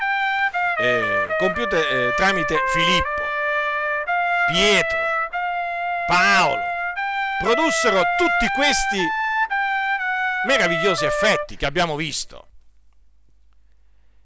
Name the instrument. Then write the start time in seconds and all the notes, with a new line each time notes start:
trumpet
0.00 G5
0.53 F5
0.76 D#5
1.01 D5
1.28 D#5
1.54 D5
2.54 C5
3.04 D5
4.07 F5
4.53 E5
5.32 F5
6.96 G5
7.45 E5
7.95 F5
8.45 G5
8.97 A5
9.49 G5
9.98 F#5
10.47 E5
10.97 D5